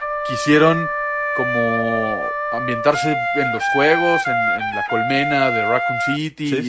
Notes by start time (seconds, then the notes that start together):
0.00 D5
2.93 F5
3.59 G5
4.25 F5
4.59 G5
4.72 G#5
4.89 F5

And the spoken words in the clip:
quisieron como ambientarse en los juegos, en, en la colmena de Raccoon City Sí, y sí,